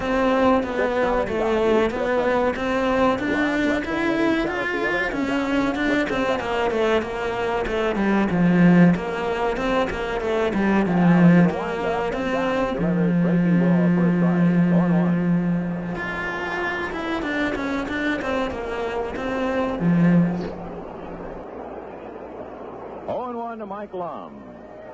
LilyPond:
\new Staff \with { instrumentName = "cello" } { \time 4/4 \tempo 4 = 94 c'4 b4 a4 b4 | c'4 d'4 e'4 f'4 | cis'4 d'8 c'8 ais8 a8 ais4 | a8 g8 f4 ais4 c'8 ais8 |
a8 g8 f4 ais4 c'4 | f1~ | f4 f'4. e'8 d'8 cis'8 | d'8 c'8 ais4 c'4 f4 | }